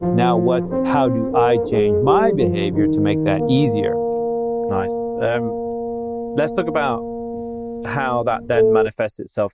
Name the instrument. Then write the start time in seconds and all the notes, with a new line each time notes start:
tuba
0.01 F3
0.70 C4
1.33 A#3
1.71 G#3
2.04 G3
2.39 F3
2.73 D#3
3.37 A#3
8.53 A3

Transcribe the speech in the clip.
Now, what? How do I change my behavior to make that easier? Nice. Um, let's talk about how that then manifests itself.